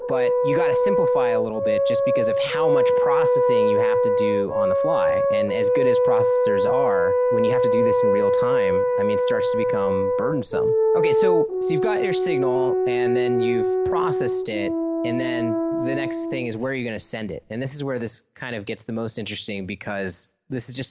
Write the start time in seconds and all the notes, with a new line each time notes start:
0.00 B4
1.52 C#5
2.49 B4
4.48 C#5
5.48 B4
10.51 A4
11.49 F#4
14.50 E4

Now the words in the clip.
But you got to simplify a little bit just because of how much processing you have to do on the fly. And as good as processors are, when you have to do this in real time, I mean, it starts to become burdensome. Okay, so so you've got your signal and then you've processed it and then the next thing is where are you going to send it? And this is where this kind of gets the most interesting because this is just